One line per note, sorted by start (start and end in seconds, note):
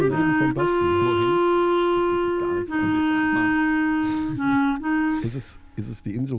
0.00 0.10 G4
0.10 0.52 D#4
0.56 2.67 F4
2.67 4.35 D#4
4.35 4.77 C#4
4.79 5.21 D#4